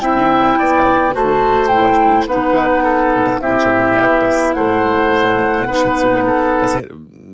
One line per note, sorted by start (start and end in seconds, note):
0.00 0.57 C4
0.00 1.12 E4
0.00 0.58 E5
0.00 1.13 G5
0.58 1.14 B3
0.58 1.14 D5
1.12 2.26 A3
1.12 1.68 F#4
1.12 2.27 C5
1.12 1.67 A5
1.67 2.28 E4
1.67 2.24 G5
2.26 3.39 B3
2.26 3.41 D#4
2.26 2.83 B4
2.26 3.40 F#5
2.83 3.40 A4
3.40 3.96 C4
3.40 5.67 E4
3.40 4.55 G4
3.40 4.53 E5
3.99 4.54 B3
4.53 5.66 A3
4.53 5.67 C5
4.53 6.79 F#5
5.66 6.79 B3
5.66 6.80 D#4
5.66 6.23 B4
6.25 6.80 A4